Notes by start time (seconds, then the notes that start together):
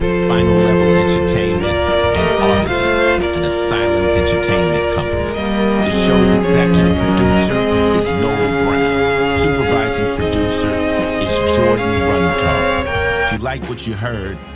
0.00 F3 F4 A4 C5
1.59 A#3 A#4 D5
2.13 A3 G4 D#5
2.37 G3
2.66 A3 F4 C5 F5
3.19 A#3 A#4 D5
5.10 G#3
5.33 G3 A#3 D#5
5.89 F#3 C4 G#4
6.42 F3 C#4 C#5
6.73 D#5
6.95 F#3 A#4
7.47 G#3 C4 G#4
8.04 C#3 C#4 F5
9.66 C#4
10.18 C4 D#4 D#5
11.24 G#3 G#4 C5
11.76 C#4 C#5 F5
12.32 C4
12.85 A#3 A#4 G5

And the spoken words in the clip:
Final Level Entertainment, and Oddity, an Asylum Entertainment company. The show's executive producer is Noel Brown. Supervising producer is Jordan Runtagh. If you like what you heard,